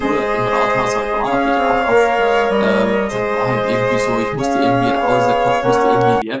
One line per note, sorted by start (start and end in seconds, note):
0.00 1.27 G#3
0.00 1.86 G#4
0.00 1.23 C5
0.00 1.26 D#5
1.24 1.57 C#4
1.24 3.09 C#5
1.24 2.50 F5
1.57 1.86 C4
1.86 2.18 A#3
1.86 3.11 A#4
2.18 2.49 G#3
2.49 3.11 G3
2.49 4.37 D#5
3.09 4.37 G#3
3.09 5.61 G#4
3.09 4.34 C5
4.37 4.99 C#4
4.37 6.22 C#5
4.37 5.62 F5
4.99 5.62 B3
5.61 6.22 A#3
5.61 6.22 C#4
5.61 6.22 F#5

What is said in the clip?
Uhr im Rathaus halt war, habe mich auch auf ähm, dann war halt irgendwie so, ich musste irgendwie raus, der Kopf musste irgendwie leer